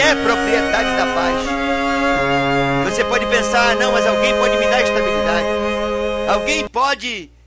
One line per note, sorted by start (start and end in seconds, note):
0.00 0.73 C#4
0.00 0.72 A#4
0.00 1.44 D#5
0.00 1.45 F#5
0.73 1.45 C4
0.73 6.67 G#4
1.44 2.15 C#4
1.44 2.88 C#5
1.44 2.87 F5
2.15 2.87 C#3
2.87 6.67 G#3
2.87 6.67 C5
2.87 6.67 D#5